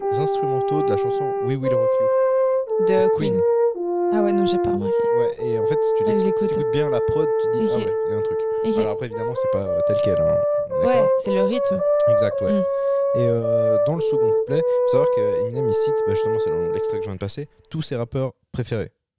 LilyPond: \new Staff \with { instrumentName = "horn" } { \time 4/4 \tempo 4 = 112 g'2. c''4~ | c''4 a'4 ais'4 f'4~ | f'4 ais'4 a'2~ | a'1~ |
a'4 ais'8 c''8 d''2 | c''4 b'8 cis''8 d''4 cis''4~ | cis''4 d''4 a'4 b'4~ | b'4 a'2. | }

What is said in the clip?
instrumentaux de la chanson We Will Rock You. De Queen. Ah ouais, non, j'ai pas remarqué. Ouais, et en fait, si tu l'écoutes, si j'écoute. t'écoutes bien la prod, tu te dis, ah ouais, il y a un truc. Alors après, évidemment, c'est pas euh, tel quel, hein. on est ouais, d'accord c'est le rythme. Exact, ouais. Mm. Et euh, dans le second couplet, faut savoir que Eminem, il cite, bah, justement, c'est dans l'extrait que je viens de passer, tous ses rappeurs préférés.